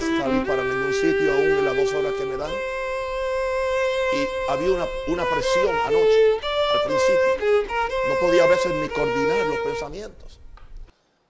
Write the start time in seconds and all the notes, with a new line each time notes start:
0.00 E4
0.24 C4
0.44 G4
2.45 C5
5.18 B4
5.42 C5
5.66 A#4
5.89 A4
6.42 D5
6.88 C5
7.40 G#4
7.68 A#4
7.89 C5
8.89 A#4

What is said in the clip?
salir para ningún sitio, aún en las dos horas que me dan. Y había una, presión anoche, al principio. No podía a veces ni coordinar los pensamientos.